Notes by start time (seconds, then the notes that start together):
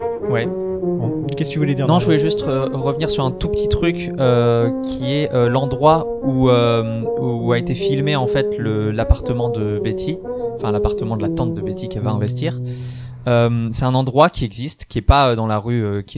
0.00 A#3
0.21 G#3
0.43 F#3
0.81 F3
1.01 D#3
1.22 C#3
1.59 F#3
2.00 G#3
2.40 C#4
2.58 C4
2.79 A#3
3.00 G#3
3.22 F#3
3.41 G#3
3.80 F3
4.22 A#3
4.60 C4
5.00 C#4
5.41 B3
5.81 A#3
6.21 C4
6.60 C#4
7.02 A#3
7.38 F3
7.79 G3
8.19 G#3
8.58 C#3
8.99 C#4
9.23 B3
9.38 A#3
9.59 G#3
9.78 F#3
10.23 B3
10.39 A#3
10.61 G#3
10.97 F#3
11.18 E3
11.60 F#3
12.00 B2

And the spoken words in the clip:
ouais Qu'est-ce que tu voulais dire non je voulais juste euh, revenir sur un tout petit truc euh, qui est euh, l'endroit où euh, où a été filmé en fait l'appartement de Betty enfin l'appartement de la tante de Betty qu'elle va investir. Euh, c'est un endroit qui existe, qui est pas euh, dans la rue euh, qui